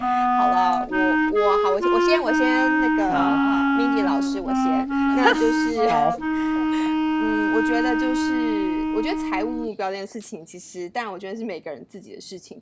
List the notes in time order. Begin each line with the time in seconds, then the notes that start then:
0.00 B3
0.89 D#4
1.32 G#4
1.79 F4
2.23 D#4
3.10 C#4
4.43 C4
4.86 C#4
5.29 D#4
5.73 A#3
6.18 D#4